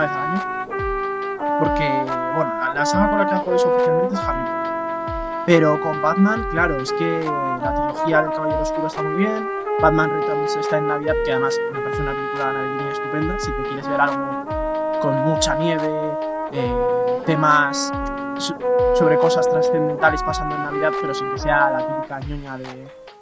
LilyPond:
\new Staff \with { instrumentName = "trombone" } { \time 4/4 \tempo 4 = 87 fis'4 g'4 d'4 e'4 | d'4 b4 e'2 | g'2 gis'8 f'8 d'8 dis'16 f'16 | dis'4 g'4 gis'2 |
ais'4 gis'2. | cis'4 dis'2. | b4 cis'2 b4~ | b4 fis'4 g'4 dis'4 | }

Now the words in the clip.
vez al año. Porque, bueno, la, saga con la que hago eso oficialmente es Harry Potter. Pero con Batman, claro, es que la trilogía del Caballero Oscuro está muy bien. Batman Returns está en Navidad, que además me parece una película navideña estupenda. Si te quieres ver algo con mucha nieve, eh, temas so- sobre cosas trascendentales pasando en Navidad, pero sin que sea la típica ñoña de,